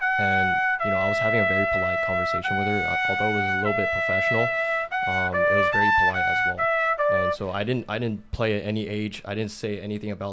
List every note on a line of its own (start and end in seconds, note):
0.00 0.79 F#5
0.79 2.43 E5
2.43 3.64 F#5
3.64 4.88 E5
4.91 5.32 F#5
5.32 5.72 D5
5.72 6.13 A5
6.13 6.54 F#5
6.57 6.98 E5
6.98 7.39 D5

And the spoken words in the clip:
And you know i was having a very polite conversation with her uh, although it was a little bit professional. Um, it was very polite as well and so i didn't i didn't play at any age i didn't say anything about